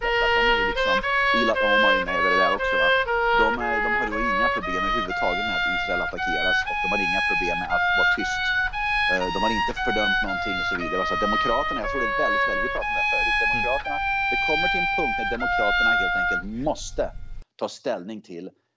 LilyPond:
\new Staff \with { instrumentName = "oboe" } { \time 4/4 \tempo 4 = 117 ais'4. c''8 cis''4 c''4 | cis''4 c''4 ais'4 gis'4 | cis''4 dis''4 f''2 | fis''4 gis''2 f''4 |
fis''4 gis''4 ais''4 fis''4 | f''4 dis''2 cis''4~ | cis''4 gis''2 g''4~ | g''2 f''2 | }